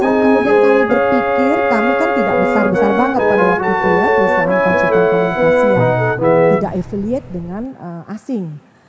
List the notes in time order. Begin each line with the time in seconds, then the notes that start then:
0.00 C4 D#4 G#4 G#5
0.45 G#3 G#4 C5
0.87 C#4 C#5 F5
2.30 B3
2.72 A#3 C#4 F#5
3.13 G#3 D#4 B4 G#5
3.37 F4
3.58 F#3 F#4 A4 A5
3.80 G#3 B4
4.05 A3 C#5
4.25 B3
4.46 C#4 E4 G#5
4.69 B3
4.88 A3 F#5
5.34 B3 B4
5.75 B2 D#4
5.98 A4
6.17 E3 B3 G#4 E5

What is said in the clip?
kemudian kami berpikir kami kan tidak besar-besar banget pada waktu itu ya perusahaan konsultan komunikasi yang tidak affiliate dengan uh, asing.